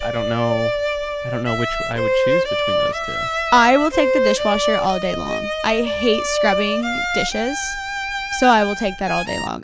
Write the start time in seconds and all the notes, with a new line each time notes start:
0.00 D5
1.45 E5
1.96 C5
2.45 D5
2.92 E5
3.91 C5
4.36 D5
4.88 D#5
5.85 D5
6.82 F5
7.31 G5
9.05 G#5
9.27 A#5